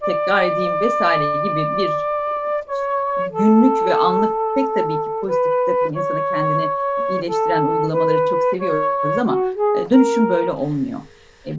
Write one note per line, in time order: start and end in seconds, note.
0.00 2.64 D5
2.65 3.29 C#5
3.29 5.26 A4
5.26 5.92 B4
5.92 7.24 C#5
7.26 7.91 A4
7.91 8.57 B4
8.57 9.23 C#5
9.24 9.54 F#4
9.54 9.87 G#4
9.90 10.56 A#4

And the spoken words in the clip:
tekrar edeyim vesaire gibi bir günlük ve anlık pek tabii ki pozitif bir takım insanı kendini iyileştiren uygulamaları çok seviyoruz ama e, dönüşüm böyle olmuyor. E,